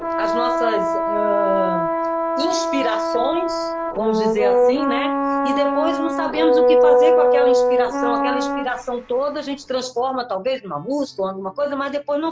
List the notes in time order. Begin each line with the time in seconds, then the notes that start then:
0.00 E4
3.96 A3
4.35 B3
4.74 C#4
6.34 B3
7.89 C#4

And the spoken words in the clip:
as nossas uh, inspirações, vamos dizer assim, né? E depois não sabemos o que fazer com aquela inspiração. Aquela inspiração toda a gente transforma talvez numa música ou alguma coisa, mas depois não